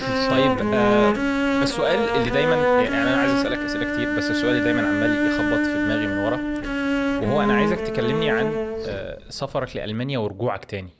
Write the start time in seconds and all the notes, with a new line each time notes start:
0.00 C4
0.59 G#3
1.15 C#4
1.69 A#3
2.28 B3
2.87 C#4
3.45 D4
6.64 C#4
7.24 G#3
7.75 A3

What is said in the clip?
طيب الله. آه السؤال اللي دايما يعني أنا عايز أسألك أسئلة كتير بس السؤال اللي دايما عمال يخبط في دماغي من ورا وهو أنا عايزك تكلمني عن آه، سفرك لألمانيا ورجوعك تاني.